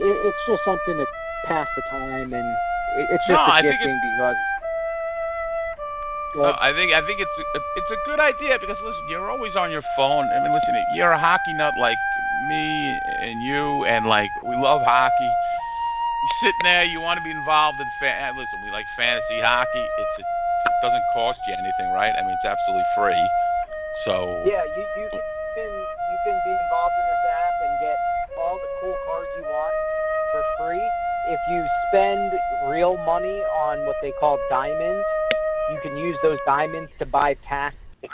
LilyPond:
\new Staff \with { instrumentName = "flute" } { \time 4/4 \tempo 4 = 52 d''4 e''4 f''4 g''4 | e''4 d''2.~ | d''8 f''4 g''2 gis''8~ | gis''8 f''4 ais''4 gis''4.~ |
gis''8 dis''4 f''4 fis''4 f''8~ | f''8 dis''2 f''4.~ | f''8 cis''4 dis''4 f''4.~ | f''8 dis''4 cis''8 dis''4 cis''4 | }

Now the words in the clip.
it, it's just something to pass the time, and it, it's just No, a I think gifting because. Go No. I think I think it's a, it's a good idea because listen, you're always on your phone. I mean, listen, you're a hockey nut like me and you, and like we love hockey. You're sitting there, you want to be involved in. Fa- uh, listen, we like fantasy hockey. It's a, it doesn't cost you anything, right? I mean, it's absolutely free. So Yeah, you you can you can be involved in this app and get all the cool cards you want for free. If you spend real money on what they call diamonds, you can use those diamonds to buy packs that